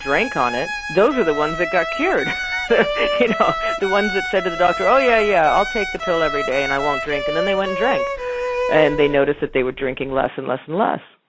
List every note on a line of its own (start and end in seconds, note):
0.00 1.09 G#5
1.10 2.16 E5
2.16 2.69 F#5
2.69 3.23 D5
3.27 3.80 E5
3.80 4.35 F#5
4.35 5.42 E5
5.42 5.97 F#5
6.00 6.51 E5
6.51 6.78 F#5
6.78 7.05 E5
7.09 7.63 D5
7.63 8.17 C#5
8.17 9.26 B4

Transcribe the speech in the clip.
drank on it, those are the ones that got cured. you know, the ones that said to the doctor, "Oh yeah, yeah, I'll take the pill every day and I won't drink," and then they went and drank, and they noticed that they were drinking less and less and less.